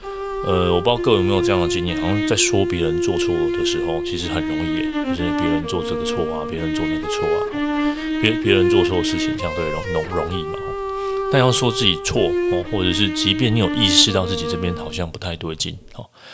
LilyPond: \new Staff \with { instrumentName = "viola" } { \time 4/4 \tempo 4 = 128 g'2 f'2 | dis'4 f'2.~ | f'4 dis'4. d'16 c'16 d'4 | ais2 dis'4 gis'4 |
d'4 dis'4 f'4 dis'4 | c''4 ais'8 gis'8 g'2~ | g'2 f'4 dis'4~ | dis'4 d'4 ais2 | }